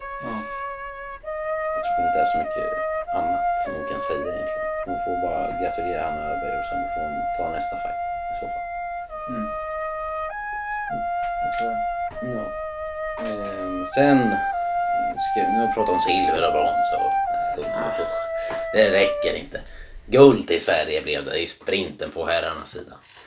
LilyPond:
\new Staff \with { instrumentName = "flute" } { \time 4/4 \tempo 4 = 99 cis''2 dis''4 f''4 | dis''4 f''4 cis''4 dis''4 | f''1~ | f''2. dis''4~ |
dis''4 gis''4 f''2 | dis''2. g''4 | f''4 g''4 a''8 g''8 f''4 | g''8 f''8 e''2 d''4 | }